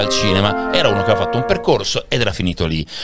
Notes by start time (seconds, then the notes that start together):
0.00 C4 G4 C5 D#5
0.26 A#3
0.40 A3 C4 F4 F5
0.65 D#5
0.84 A#3 C#5